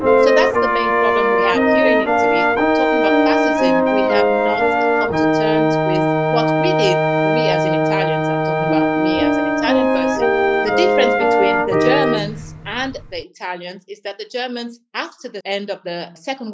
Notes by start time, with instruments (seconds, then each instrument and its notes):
0.00 tuba A3, trombone C4, horn C5, trumpet F5
0.26 trumpet D#5
0.53 tuba A#3, trombone F4, horn A#4, trumpet D5
1.53 tuba C4, trombone D#4, trumpet D#5
1.81 horn A4
2.04 tuba A#3, trombone D4, horn A#4, trumpet F5
2.56 tuba D#4, trombone D#4, trumpet G5
3.08 tuba D4
3.55 tuba C4, horn C5, trumpet G#5
3.85 trumpet G5
4.07 tuba G#3, trumpet F5
4.58 tuba A#3, trombone D4, horn A#4
5.09 tuba D#3, trombone D#4, trumpet G5
8.65 tuba D#4
9.17 tuba D4
9.65 tuba C4, horn C5, trumpet G#5
10.15 tuba A#3, horn G4, trumpet G5
10.66 tuba G#3, horn C5, trumpet F5
11.18 tuba A#3, trombone D4, horn A#4
11.71 tuba D#3, trombone G4, trumpet D#5